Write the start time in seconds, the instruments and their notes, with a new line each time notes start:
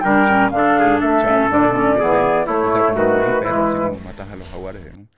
0.00 bassoon G3, clarinet D4, trumpet A#4, flute G5
0.27 clarinet C#4
0.50 bassoon D3, clarinet D4, flute F5
0.57 trumpet A4
0.78 trumpet G#4
1.00 bassoon A3, trumpet A4, flute E5
1.26 clarinet C#4
1.49 bassoon D3, clarinet D4, flute D5
1.72 clarinet C#4
1.98 bassoon E3, clarinet B3, trumpet G#4
2.46 bassoon A3, clarinet A3, trumpet E4, flute C#5
2.95 bassoon D#3, trumpet F#4, flute B4
3.44 bassoon E3, clarinet G#3, trumpet E4